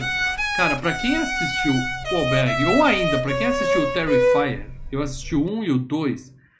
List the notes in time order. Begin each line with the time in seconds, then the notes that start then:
0.00 F#5
0.37 G#5
0.83 F#5
2.04 D#5
2.46 E5
2.83 D#5
3.28 C#5
4.06 B4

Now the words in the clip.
Cara, pra quem assistiu o Albergue, ou ainda pra quem assistiu o Terrifier, eu assisti o 1 e o 2.